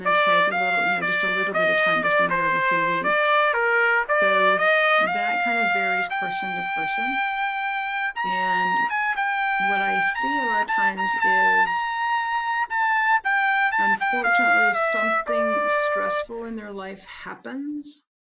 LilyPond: \new Staff \with { instrumentName = "trumpet" } { \time 4/4 \tempo 4 = 118 d''4 f''4 d''4 dis''4 | d''8 c''4. d''4 ais'4 | d''4 dis''4 f''2 | g''1 |
ais''4. gis''8 g''2 | ais''4 a''8 ais''8 a''4 ais''4~ | ais''4 a''4 g''4 a''8 g''8 | f''4 e''4 d''2 | }